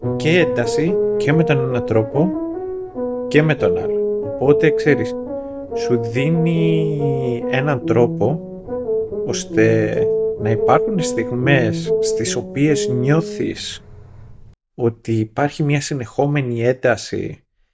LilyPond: \new Staff \with { instrumentName = "tuba" } { \time 4/4 \tempo 4 = 142 b,4 b8 ais8 gis4 ais4 | b8 cis'8 dis'8 e'8 fis'4 b4~ | b8 a8 gis4 cis'8 a4 b8~ | b8 cis'4 ais4 b8 ais8 gis8~ |
gis8 ais4 b4 e4 fis8~ | fis8 b8 a8 gis8 fis8 e4 a8~ | a8 gis8 a4 b4 e4 | a4 fis4 gis2 | }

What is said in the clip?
και ένταση και με τον έναν τρόπο και με τον άλλο. Οπότε, ξέρεις, σου δίνει έναν τρόπο ώστε να υπάρχουν στιγμές στις οποίες νιώθεις ότι υπάρχει μια συνεχόμενη ένταση,